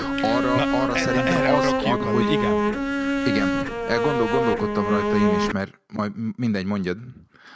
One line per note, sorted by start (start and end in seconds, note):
0.00 0.91 C#4
0.91 1.83 C4
1.83 2.73 G#3
2.73 3.65 C#4
3.67 4.57 A#3
4.57 5.49 G#3